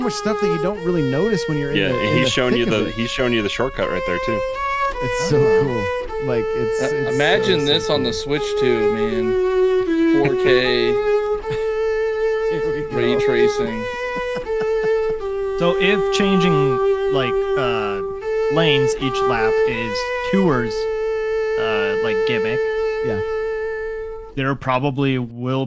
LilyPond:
\new Staff \with { instrumentName = "viola" } { \time 4/4 \tempo 4 = 79 gis'4 ais'4. c''8 cis''4~ | cis''4 c''4 cis''8 b'8 a'8 b'8 | a'2. gis'4 | fis'4 e'8 fis'8 gis'4 a'4~ |
a'4 gis'4 b'4 a'4 | g'1 | a'4 g'8 a'8 b'4 a'4~ | a'1 | }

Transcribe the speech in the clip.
much stuff that you don't really notice when you're in yeah, the and in he's the showing you the he's showing you the shortcut right there too. It's so Oh. cool. Like it's, Uh, it's imagine so, so this on the. Switch too, man. 4K Here we go. ray tracing. So if changing like uh lanes each lap is tours uh like gimmick. Yeah. There probably will